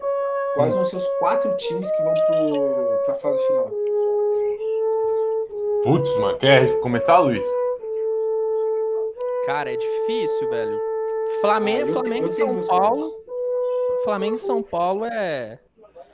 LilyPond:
\new Staff \with { instrumentName = "horn" } { \time 4/4 \tempo 4 = 131 cis''4. c''8 cis''4. ais'8 | dis''4. cis''4. c''4 | gis'2 a'2 | gis'4 b'4 a'4 cis''4 |
b'4 a'2. | b'4 a'2.~ | a'1~ | a'4 b'2 a'8 g'8 | }